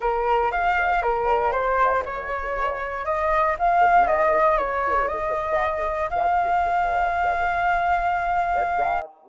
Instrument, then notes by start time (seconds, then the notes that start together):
flute
0.00 A#4
0.51 F5
1.02 A#4
1.52 C5
2.05 C#5
3.05 D#5
3.58 F5
4.07 D#5
4.57 C#5
5.08 D#5
6.10 F5